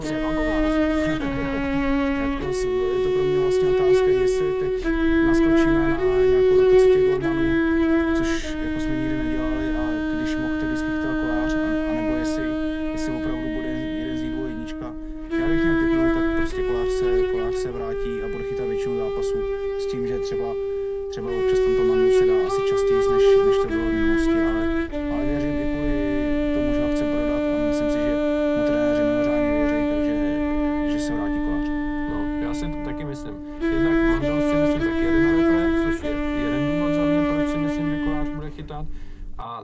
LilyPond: \new Staff \with { instrumentName = "viola" } { \time 4/4 \tempo 4 = 50 dis'4 cis'4 fis'2 | e'4 fis'4 e'4 dis'4~ | dis'1~ | dis'8. e'4 fis'4 g'4~ g'16~ |
g'4.~ g'16 fis'4 g'4 e'16~ | e'8. d'2.~ d'16~ | d'1 | e'8 d'8 e'4 d'2 | }